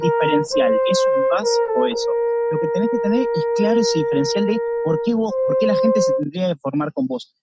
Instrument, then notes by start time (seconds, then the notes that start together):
horn
0.00 A#4
0.50 C5
1.42 A#4
1.66 A4
1.91 A#4
5.28 C5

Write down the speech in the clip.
diferencial, es un básico eso. Lo que tenés que tener es claro ese diferencial de por qué vos, por qué la gente se tendría que formar con vos.